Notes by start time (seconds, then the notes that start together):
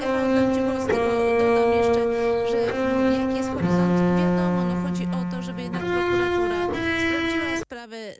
0.00 C4
0.90 A#3
2.70 C4
3.60 F3
5.80 F4
6.73 E4